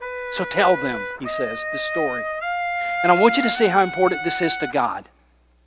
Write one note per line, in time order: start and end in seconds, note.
0.00 1.18 B4
1.24 2.41 D#5
2.41 3.54 F5
3.54 4.72 F#5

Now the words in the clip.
So tell them, he says, the story. And I want you to see how important this is to God.